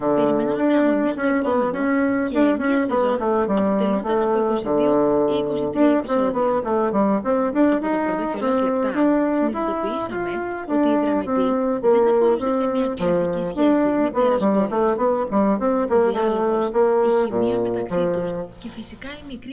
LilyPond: \new Staff \with { instrumentName = "bassoon" } { \time 4/4 \tempo 4 = 104 d4 d'4 cis'8 b8 cis'4 | d'8 cis'8 b8 a8 g4 a4 | d2 d'8 c'8 b8 a8 | g8 c'8 d'8 dis'4 c'4 d'8~ |
d'8 e'4 f'4 d'4 c'8~ | c'8 ais4 c'4 f4 d'8~ | d'8 b8 g8 a8 b8 g8 c'8 ais8 | a4 ais4 ais,4 f4 | }